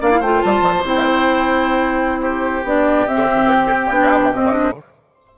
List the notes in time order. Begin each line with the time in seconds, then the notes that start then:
0.00 A#3 D4 D5 F5
0.11 E4
0.20 A3 F4 C5 G5
0.42 G3 A5
0.61 F3
0.84 C4 E4 G5
2.21 G4 C5
2.63 B3 D4 D5
3.07 C4 E5
3.49 G5
3.90 B3 D4
4.33 C4 D#5
4.51 D4